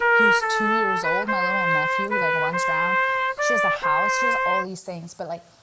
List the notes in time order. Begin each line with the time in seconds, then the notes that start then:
0.00 A#4
0.41 A4
1.03 B4
1.27 C5
2.09 B4
2.52 C5
3.37 D5
3.82 C5